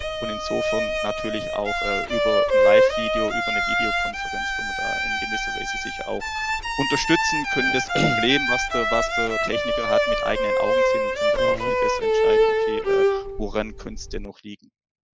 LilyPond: \new Staff \with { instrumentName = "violin" } { \time 4/4 \tempo 4 = 145 dis''1 | f''4 d''4 c''4 dis''4 | f''2 g''2~ | g''2. a''4 |
ais''4 a''4 g''4 f''4 | g''4 e''4 f''8 e''8 d''4~ | d''4 c''2 d''8 c''8 | b'4 a'2 g'4 | }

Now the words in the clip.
Und insofern natürlich auch äh, über ein Live-Video, über eine Videokonferenz können wir da in gewisser Weise sich auch unterstützen, können das Problem, was der, was der Techniker hat, mit eigenen Augen sehen und können dann mhm. auch viel besser entscheiden, okay, äh, woran könnte es denn noch liegen.